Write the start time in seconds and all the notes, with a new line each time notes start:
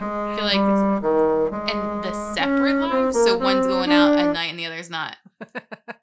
0.00 G#3
0.51 G3
1.01 D#3
1.50 G#3
2.38 C#4
2.89 C4
3.12 A#3
3.38 C4
3.85 D4